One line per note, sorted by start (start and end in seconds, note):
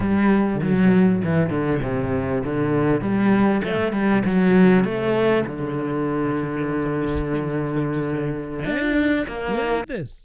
0.00 0.60 G3
0.61 1.22 F#3
1.23 1.50 E3
1.50 1.80 D3
1.82 2.43 C3
2.44 3.01 D3
3.01 3.61 G3
3.64 3.92 A3
3.92 4.23 G3
4.25 4.84 F#3
4.84 5.45 A3
5.46 8.64 D3
8.64 9.25 D4
9.27 9.84 A#3